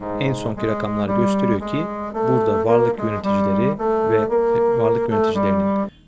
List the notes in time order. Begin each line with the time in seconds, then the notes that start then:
0.00 G#2
0.56 G#3
1.06 G3
1.59 G#3
2.13 A3
2.66 A#3
2.97 G#3
3.22 G3
3.78 A3
4.29 A#3
5.09 A3
5.33 G3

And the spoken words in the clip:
en sonki rakamlar gösteriyor ki burada varlık yöneticileri ve varlık yöneticilerinin